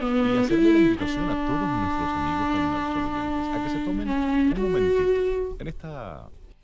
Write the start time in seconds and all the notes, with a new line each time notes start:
0.00 B3
0.49 E4
0.99 D4
4.05 C#4
4.57 F#4